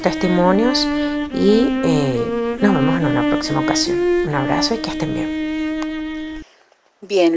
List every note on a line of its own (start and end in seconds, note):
0.00 0.43 D#4
0.44 1.29 D4
1.30 2.14 C4
2.14 2.57 A#3
2.59 3.00 C4
3.00 3.43 D4
3.43 3.85 D#4
3.85 4.28 F4
4.31 4.72 D4
4.72 6.42 D#4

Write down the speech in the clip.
testimonios y eh, nos vemos en una próxima ocasión. Un abrazo y que estén bien. Bien,